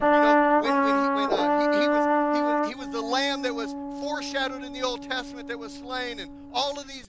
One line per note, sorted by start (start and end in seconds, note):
0.00 0.64 D4
0.64 1.31 C#4
1.38 2.71 D4
2.71 7.05 C#4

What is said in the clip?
You know, when when he when uh, he, he was he was he was the lamb that was foreshadowed in the Old Testament that was slain, and all of these